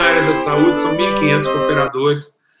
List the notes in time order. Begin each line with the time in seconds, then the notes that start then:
0.00 C4 E4 G4 C5
0.48 B3 D4 D5
0.71 A4
0.95 G3 G4 B4
1.42 C4 C5 D#5